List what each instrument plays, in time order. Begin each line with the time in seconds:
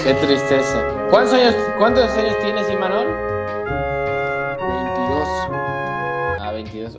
0.00 tuba C#3, trombone G#4, horn C#5, trumpet E5
0.92 tuba G#3, horn C5, trumpet D#5
3.65 tuba C#3, horn C#5, trumpet F5
4.58 tuba F#3, trombone F#4, trumpet A#5
5.46 tuba C#3, trombone F4, trumpet G#5
5.98 horn B4